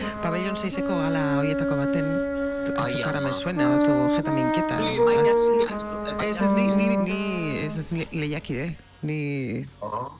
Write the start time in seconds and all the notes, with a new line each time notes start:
0.00 G#3
0.70 C#4
3.55 D4
4.23 D#4
4.96 A#3
5.68 G#3
6.38 G3
7.07 G#3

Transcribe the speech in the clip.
Pabellon 6eko gala hoietako baten, Ai, tu cara me suena, tu jeta me inquieta. Ni no? eh, Ez, ez, ni, ni, ni, ez, ez, ni lehiakide, ni, Oh.